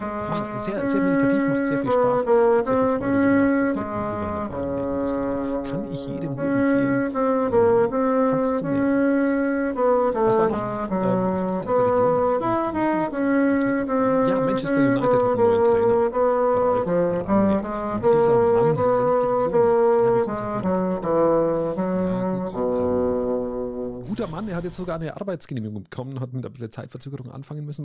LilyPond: \new Staff \with { instrumentName = "bassoon" } { \time 4/4 \tempo 4 = 80 gis4 cis'4. b8 ais8 c'8 | cis'4 gis4 cis2~ | cis8 cis'4 c'8 ais8 c'4 cis'8~ | cis'4 b8 a8 gis8 fis4 b8~ |
b8 e'8 dis'8 cis'4 c'4 cis'8 | b8 ais4 b4 f8 g8 gis8 | ais4 b4 ais4 gis8 fis8 | e4 fis4 b,2 | }